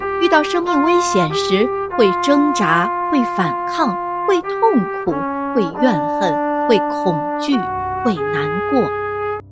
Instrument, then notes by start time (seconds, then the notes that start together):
trombone
0.00 G4
0.66 F4
1.30 G4
1.90 F4
4.43 G4
5.09 C#4
5.76 D4
7.51 F#4
8.16 G#4